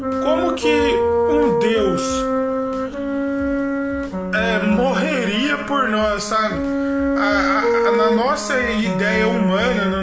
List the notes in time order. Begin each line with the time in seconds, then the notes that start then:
0.00 C4
0.61 A#3
1.72 C4
2.91 C#4
4.11 F#3
5.31 G#3
6.49 C#4
7.60 A#3
8.24 G#3
8.82 F#3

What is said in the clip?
como que um Deus é, morreria por nós, sabe? A, a, na nossa ideia humana, no